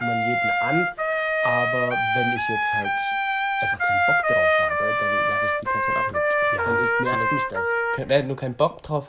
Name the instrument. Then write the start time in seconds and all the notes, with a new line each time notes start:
trumpet
0.00 F5
0.97 D#5
1.90 G5
2.37 G#5
2.84 G5
3.79 F5
4.23 D#5
4.69 D5
5.65 C5
6.13 D5
6.58 A#4
7.04 C5
7.54 A#4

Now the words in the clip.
man jeden an, aber wenn ich jetzt halt einfach keinen Bock drauf habe, dann lasse ich die Person abblitzen. Ja. Dann ist, nervt mich das. Wenn du keinen Bock drauf